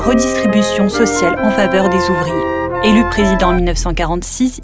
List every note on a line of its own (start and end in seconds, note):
0.00 0.47 C4
0.00 0.45 G4
0.00 0.90 D#5
0.07 0.89 C5
0.47 0.91 G#3
0.47 0.91 G#4
0.89 1.36 D4
0.89 1.14 G4
0.89 1.34 A#4
0.89 1.36 F5
1.15 1.36 F4
1.34 1.82 C4
1.34 1.81 E4
1.34 3.13 C5
1.34 1.80 G5
1.80 2.28 F4
1.80 2.26 F4
1.80 2.25 A5
2.25 2.71 E4
2.25 2.70 G4
2.25 2.70 A#5
2.70 3.15 F4
2.70 3.40 A5
3.14 3.59 C#4
3.14 3.59 E4
3.14 3.59 E5
3.40 3.59 G5